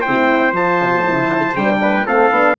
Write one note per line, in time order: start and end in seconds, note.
0.00 0.52 C4
0.00 0.53 E4
0.00 1.78 C5
0.00 0.52 G5
0.52 1.54 F3
0.52 1.03 F4
0.52 1.55 A5
1.03 1.54 E4
1.55 2.06 G3
1.55 2.05 D4
1.55 2.06 G5
1.81 2.06 B4
2.05 2.30 A3
2.05 2.31 C4
2.05 2.54 A4
2.05 2.54 F5
2.30 2.54 B3
2.30 2.54 D4